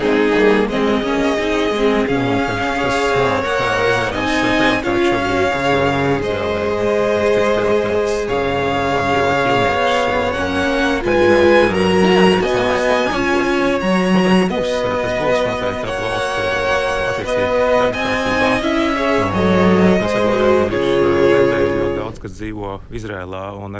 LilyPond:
<<
  \new Staff \with { instrumentName = "violin" } { \time 4/4 \tempo 4 = 87 gis'4 dis''2 f''4~ | f''4 fis''4 gis''4 f''4~ | f''4 dis''2. | f''2. fis''4 |
gis''4 ais''4 gis''2 | ais''4 dis''2 fis''4~ | fis''4 dis''4 gis''4 e''4 | dis''2 cis''2 | }
  \new Staff \with { instrumentName = "violin" } { \time 4/4 dis'4 gis'2. | cis''2 dis''4 cis''4~ | cis''4 c''2. | cis''1 |
b'4 ais'4 dis''4 cis''4~ | cis''4 b'2 cis''4~ | cis''4 b'4 dis''4. cis''8~ | cis''4 c''4 gis'2 | }
  \new Staff \with { instrumentName = "viola" } { \time 4/4 c'8 ais8 c'8 cis'8 dis'8 c'8 cis'4 | gis'4 ais'4 dis'4 f'8 fis'8 | gis'1~ | gis'2. cis'4 |
f'4 fis'2 f'4 | fis'1~ | fis'2~ fis'8 dis'8 e'8 gis'8 | a'4 gis'8 fis'8 f'2 | }
  \new Staff \with { instrumentName = "cello" } { \time 4/4 gis8 g8 gis8 ais8 c'8 gis8 cis'4~ | cis'8 c'8 ais4 c'4 cis'4 | cis4 gis2. | cis2 b4 ais4 |
gis4 fis4 b4 cis'4 | fis4 b2 ais4~ | ais4 b4 c'4 cis'4 | fis4 gis4 cis2 | }
>>